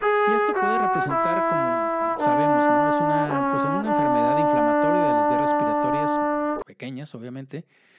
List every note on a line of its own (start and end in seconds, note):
0.01 0.55 G#4
0.55 1.09 F#4
1.09 2.19 E4
2.19 3.29 D4
3.31 3.85 C#4
3.85 6.60 D4